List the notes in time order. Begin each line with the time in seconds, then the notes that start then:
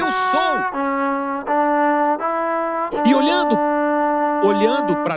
0.00 F#4
0.73 C#4
1.47 D4
2.19 E4
2.95 D4